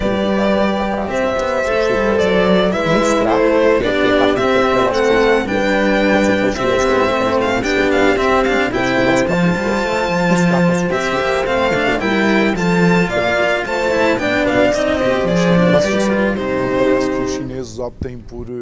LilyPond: <<
  \new Staff \with { instrumentName = "violin" } { \time 4/4 \tempo 4 = 110 d''2 e''2 | d''4 e''4 c''4 d''4 | e''4 fis''4 g''2 | e''4. f''8 g''8 f''8 e''8 f''8 |
g''4 a''2. | e''4 f''4 g''4 a''4 | f''4 a''4 g''8 f''8 dis''4 | d''2 c''2 | }
  \new Staff \with { instrumentName = "horn" } { \time 4/4 b'2 c''2~ | c''4 b'4 a'4 g'4~ | g'4 a'4 b'2 | g'4 c''4 g'2 |
c''1~ | c''2 ais'4 a'4 | d''4 c''4 d''4. c''8~ | c''4 b'4 g'2 | }
  \new Staff \with { instrumentName = "cello" } { \time 4/4 g'2. a'4~ | a'4 e'2 d'4 | c'2 d'2 | c'2 d'4 c'8 d'8 |
e'4 f'2. | g'4 c'8 d'8 e'4 f'4~ | f'4. e'8 d'4 dis'8 g'8 | gis'8 d'8 g'8 f'8 dis'2 | }
  \new Staff \with { instrumentName = "cello" } { \time 4/4 g2 c'8 b8 a8 g8 | fis4 gis4 a4 b4 | c'4 a4 g2 | c'8 b8 a4 b4 c'4 |
c4 f8 g8 a8 f4. | c'8 ais8 a4 g4 f4 | ais4 a4 b4 c'4 | f4 g4 c2 | }
>>